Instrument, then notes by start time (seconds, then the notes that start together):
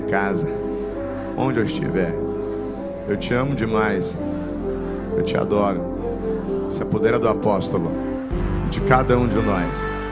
tuba
0.00 G#3
0.93 C#4
1.36 D#3
1.83 G#3
2.77 C#4
3.68 A3
4.16 D4
4.61 G3
5.07 A3
5.53 D4
5.75 C4
6.00 A#3
6.21 A3
6.46 G3
6.97 A3
7.39 B3
7.86 C4
8.31 F3
8.79 G3
9.27 C4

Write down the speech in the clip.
casa, onde eu estiver. Eu te amo demais, eu te adoro. Se apodera do apóstolo de cada um de nós.